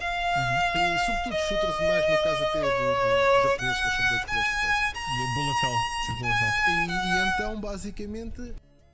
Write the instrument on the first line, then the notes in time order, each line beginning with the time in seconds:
violin
0.00 F5
1.30 D#5
2.62 C#5
3.58 F#5
4.27 G#5
4.94 A#5
6.22 G#5
6.88 F#5